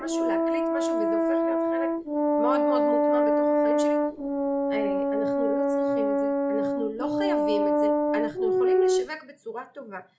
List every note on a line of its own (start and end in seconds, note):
0.00 2.05 E4
2.05 4.14 D4
4.17 6.96 C#4
6.98 8.34 D4
8.34 9.04 F#4